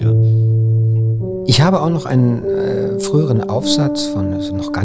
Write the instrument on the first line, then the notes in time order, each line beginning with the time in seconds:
tuba
0.00 A2
1.20 F#3
2.42 G3
3.61 D4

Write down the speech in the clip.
ja. Ich habe auch noch einen äh, früheren Aufsatz von also noch gar